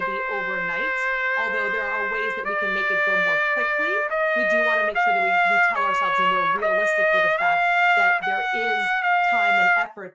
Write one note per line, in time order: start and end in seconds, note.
0.00 2.44 C5
2.44 4.09 D5
4.09 4.92 D#5
4.94 5.75 F5
5.75 6.57 C#5
6.61 7.37 D#5
7.37 8.20 F5
8.22 9.02 F#5
9.02 9.84 F5